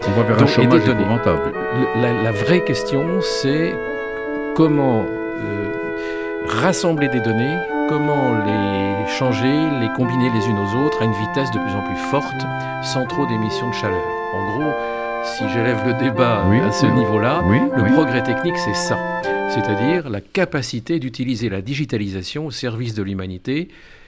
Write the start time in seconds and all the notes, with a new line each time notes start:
0.00 B3 D#4 F#4 B4
0.38 A#3
0.75 G#3 G#4
1.14 E4
1.52 F#3 F#4 A4 D#5
2.27 G#3 E4 B4
2.91 E5
3.06 A3 C#5
3.46 B3 A4
3.86 C#4
4.24 D4
4.60 E4 B4
5.40 G#4
6.91 C#4 A4 G5
7.67 D4 F#5
8.45 B3 B4 G5
9.22 C4 E4 C5
10.00 F3 F4 A5
10.36 G3
10.78 A3
11.19 F3
11.53 C4 G5
12.30 C3 E4
13.05 F3 F4 A5
13.48 G3
13.84 A3
14.59 A#3 D5 G5
15.38 C4 E4 C5
16.14 F3 F4 A5
16.55 G3
16.93 A3
17.32 F3
17.69 C4 E4 G5
18.44 F3 F4 A5
18.84 E4
19.22 G3 D4 G5
19.62 B4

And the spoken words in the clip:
On va vers un chômage épouvantable. La, vraie question, c'est comment euh, rassembler des données, comment les changer, les combiner les unes aux autres à une vitesse de plus en plus forte, sans trop d'émissions de chaleur. En gros, si j'élève le débat à ce niveau-là, le progrès technique, c'est ça. C'est-à-dire la capacité d'utiliser la digitalisation au service de l'humanité